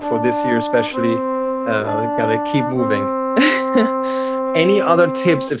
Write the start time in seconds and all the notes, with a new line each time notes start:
0.00 D4
0.91 C4
1.85 D4
2.74 C4